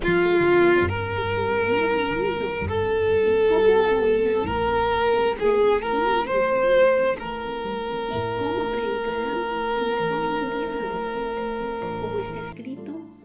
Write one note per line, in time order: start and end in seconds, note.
0.02 0.88 F4
0.88 2.67 A#4
2.68 4.46 A4
4.46 5.35 A#4
5.39 5.82 G#4
5.82 6.26 A#4
6.26 7.16 C5
7.19 12.53 A#4